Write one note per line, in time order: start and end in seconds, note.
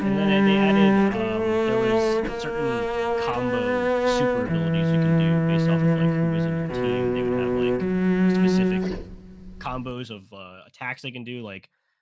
0.00 1.11 G3
1.12 2.23 A3
2.27 3.34 A#3
3.34 4.45 B3
4.48 6.69 E3
6.69 7.79 B2
7.79 8.90 F#3